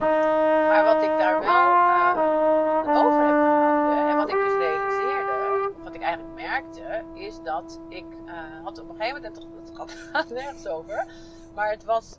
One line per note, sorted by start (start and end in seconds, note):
0.00 1.43 D#4
1.46 2.15 F4
2.15 2.85 D#4
2.85 4.28 D4
4.31 5.70 G4
5.70 12.13 E4